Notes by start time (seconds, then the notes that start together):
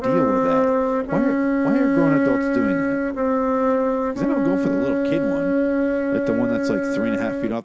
0.00 C4
1.07 C#4
3.15 C4
4.14 C#4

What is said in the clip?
deal with that? Why are why are grown adults doing that? Because I don't go for the little kid one, like the one that's like three and a half feet off